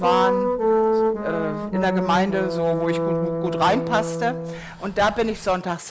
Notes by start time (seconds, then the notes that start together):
0.00 B3
0.57 A3
1.13 G#3
1.70 F#3
2.27 E3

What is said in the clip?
waren äh, in der Gemeinde, so wo ich gut, gut, gut reinpasste. Und da bin ich sonntags